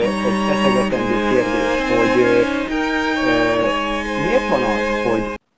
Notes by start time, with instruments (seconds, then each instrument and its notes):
0.00 cello G3, viola D#4, violin C#5 A#5
0.91 cello G#3, violin C5 G#5
1.36 cello A#3
1.78 cello C4
2.21 cello C#4
2.68 cello D#4, violin A#4 G5
3.15 violin C#5
3.61 cello G#3, violin G#5
4.06 violin C5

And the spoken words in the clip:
egy feszegetendő kérdés, hogy miért van az, hogy